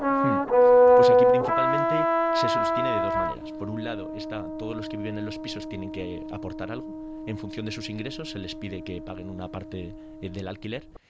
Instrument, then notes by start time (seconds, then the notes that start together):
trombone
0.00 C#4
0.49 B3
1.47 E4
3.34 D#4